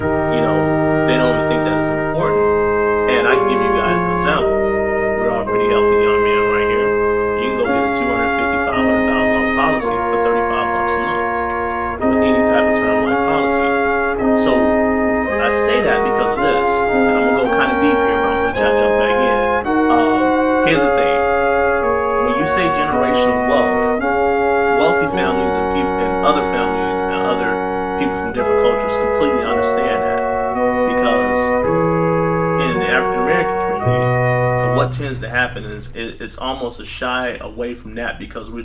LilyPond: <<
  \new Staff \with { instrumentName = "trumpet" } { \time 4/4 \tempo 4 = 55 ais'2 c''4 cis''4 | dis''4 c''2 f''4 | dis''4 cis''2 dis''4 | f''4 dis''2 f''4 |
g''4 gis''4 fis''4 f''4 | cis''4 dis''4 f''4 fis''4~ | fis''2 e''2 | dis''4 cis''2 dis''4 | }
  \new Staff \with { instrumentName = "horn" } { \time 4/4 g'2 gis'2 | ais'4 gis'2.~ | gis'4 ais'2 gis'4~ | gis'2 c''8 ais'8 gis'4 |
ais'4 c''4 ais'8 c''8 cis''4~ | cis''4 b'8 ais'8 gis'4 ais'4~ | ais'2 b'4 cis''4 | b'2 ais'4 b'4 | }
  \new Staff \with { instrumentName = "trombone" } { \time 4/4 dis'2. f'4 | dis'2. cis'4 | dis'4 f'2 dis'4 | cis'4 dis'4 gis'8 fis'8 f'8 dis'8 |
cis'4 dis'8 f'8 fis'4 gis'4~ | gis'8 fis'4. cis'2~ | cis'2 gis'4 fis'4~ | fis'4 gis'4 fis'2 | }
  \new Staff \with { instrumentName = "tuba" } { \time 4/4 dis2 gis4 g8 f8 | g4 gis2 cis'4 | c'4 ais2 c'4 | cis'4 c'4 gis4 cis'8 c'8 |
ais4 gis4 dis'4 cis'4 | ais4 b4 cis'4 fis4~ | fis2 gis4 ais4 | b4 e4 fis4 b,4 | }
>>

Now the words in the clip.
you know, they don't even think that is important. And I can give you guys an example. We're all pretty healthy young men right here. You can go get a two hundred fifty, five hundred thousand dollar policy for thirty five bucks a month with any type of term life policy. So I say that because of this, and I'm gonna go kind of deep here, but I'm gonna let y'all jump back in. Um, here's the thing: when you say generational wealth, wealthy families and people and other families and other people from different cultures completely understand that because in the African American community, uh, what tends to happen is it's almost a shy away from that because we're